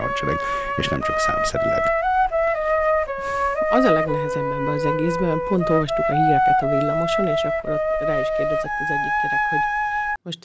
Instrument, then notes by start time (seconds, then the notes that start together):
flute
0.00 C#5
0.99 D#5
1.53 E5
2.02 F#5
2.30 E5
2.54 D#5
3.06 C#5
3.55 D#5
4.06 B4
5.58 D#5
5.87 E5
6.12 F#5
6.61 E5
7.63 D#5
8.63 G#5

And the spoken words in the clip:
hadsereg, és nem csak számszerileg. Az a legnehezebb ebben az egészben, pont olvastuk a híreket a villamoson, és akkor ott rá is kérdezett az egyik gyerek, hogy most